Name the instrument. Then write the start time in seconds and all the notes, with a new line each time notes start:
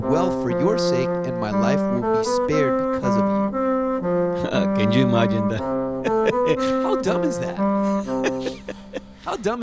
bassoon
0.00 C3
0.48 F3
1.50 G3
2.00 A3
2.23 B3
2.50 C4
3.01 G3
3.51 C4
4.00 F3
4.52 G3
5.56 C3
6.04 A3
6.29 B3
6.55 C4
7.04 F3
7.56 G3
8.03 C3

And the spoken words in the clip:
well for your sake, and my life will be spared because of you. Can you imagine that? How dumb is that? How dumb